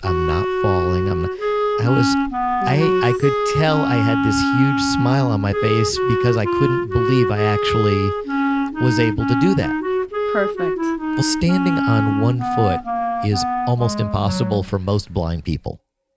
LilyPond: \new Staff \with { instrumentName = "clarinet" } { \time 4/4 \tempo 4 = 131 fis'2. gis'4 | cis'4 b4 fis'4 gis'4 | cis'1 | gis'4 fis'4 f'4 fis'4 |
gis'2 cis'4 dis'4 | cis'4 dis'8 fis'8 gis'4 fis'8 e'8 | dis'4 cis'2 b4 | ais4 b4 gis4 fis4 | }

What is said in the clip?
I'm not falling. I'm not. I was. I I could tell I had this huge smile on my face because I couldn't believe I actually was able to do that. Perfect. Well, standing on one foot is almost impossible for most blind people.